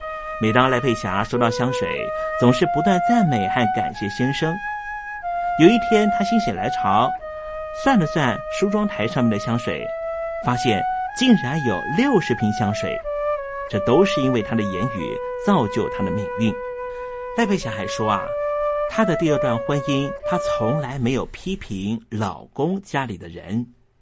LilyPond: \new Staff \with { instrumentName = "flute" } { \time 4/4 \tempo 4 = 92 dis''2 b'4 dis''4 | f''4 fis''4 gis''2 | f''2 fis''4 dis''4~ | dis''2. e''4 |
fis''4 gis''2 fis''8 e''8 | d''8 cis''8 d''4 cis''4 b'4~ | b'2. cis''4 | d''4 e''8 d''8 cis''4 d''4 | }